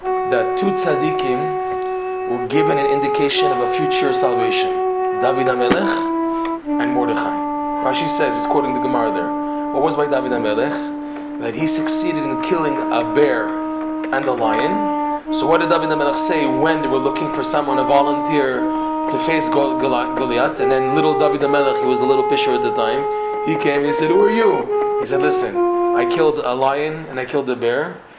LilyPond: \new Staff \with { instrumentName = "saxophone" } { \time 4/4 \tempo 4 = 73 fis'2. gis'4 | fis'2. e'4 | d'1~ | d'2 dis'2~ |
dis'4. d'4 dis'4.~ | dis'4. d'4 dis'4.~ | dis'4 g'4 gis'2~ | gis'4 ais'4 gis'8 fis'8 f'4 | }